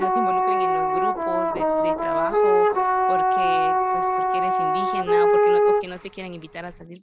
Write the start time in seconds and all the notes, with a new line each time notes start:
0.00 F#4
1.16 E4
1.58 D#4
1.97 E4
2.32 G#4
2.74 F#4
5.06 G#4